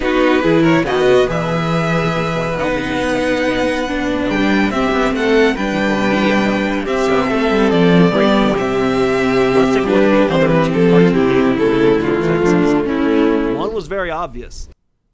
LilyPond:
<<
  \new Staff \with { instrumentName = "violin" } { \time 4/4 \tempo 4 = 140 b'4. cis''8 dis''4 e''4~ | e''2 fis''2~ | fis''2 g''4 e''4 | fis''4 g''2. |
e''2 d''2 | e''2. b'4 | c''8 b'8 a'4 g'4 a'4 | f'2 e'2 | }
  \new Staff \with { instrumentName = "violin" } { \time 4/4 fis'4 gis'8 ais'8 b'2~ | b'1~ | b'2. g'4 | a'4 b'2. |
g'4 a'2 g'4~ | g'1~ | g'4. f'8 e'2~ | e'4 d'4 cis'2 | }
  \new Staff \with { instrumentName = "viola" } { \time 4/4 dis'4 e'4 fis'4 gis'4~ | gis'2 dis'2~ | dis'4 d'2 c'4~ | c'4 d'2. |
c'2. b4 | c'2. d'4 | c'2. a4~ | a1 | }
  \new Staff \with { instrumentName = "cello" } { \time 4/4 b4 e4 b4 e4~ | e2 b2~ | b2 g4 c'8 b8 | a4 g2. |
c'8 b8 a8 g8 f4 g4 | c2. g4 | e4 f4 c4 cis4 | d8 e8 f8 d8 a2 | }
>>